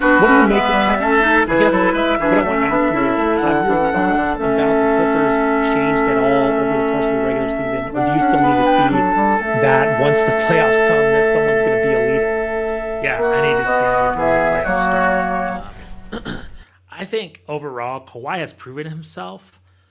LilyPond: <<
  \new Staff \with { instrumentName = "flute" } { \time 4/4 \tempo 4 = 123 b'4 e''2 b'4 | e''2. fis''4~ | fis''4 e''2.~ | e''1~ |
e''16 fis''4. g''8 a''4 e''8.~ | e''1~ | e''1 | dis''4 e''4 cis''2 | }
  \new Staff \with { instrumentName = "oboe" } { \time 4/4 fis'4 b'4 a'4 gis'8 a'8 | b'8 gis'8 a'2.~ | a'1~ | a'1~ |
a'4~ a'16 b'4 a'4.~ a'16~ | a'1~ | a'2. fis'4~ | fis'4 gis'4 fis'2 | }
  \new Staff \with { instrumentName = "clarinet" } { \time 4/4 d'8 cis'8 b4 cis'8 dis'8 e'4~ | e'8 d'8 cis'8 d'8 e'4. d'16 cis'16 | d'4 cis'2.~ | cis'1~ |
cis'16 d'2. cis'8.~ | cis'1~ | cis'1 | b2 ais2 | }
  \new Staff \with { instrumentName = "bassoon" } { \time 4/4 b8 a8 gis8 g8 a4 e8 fis8 | gis8 e8 a8 b8 cis'8 a8 d8 e8 | fis8 d8 a2.~ | a1~ |
a16 d'8 cis'8 b4 fis8 g8 a8.~ | a1~ | a2. ais4 | b4 e4 fis2 | }
>>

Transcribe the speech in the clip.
what do you make? I guess what I want to ask you is have your thoughts about the Clippers changed at all over the course of the regular season, or do you still need to see that once the playoffs come that someone's going to be a leader? Yeah, I need to see when the playoffs start. Um, I think overall, Kawhi has proven himself.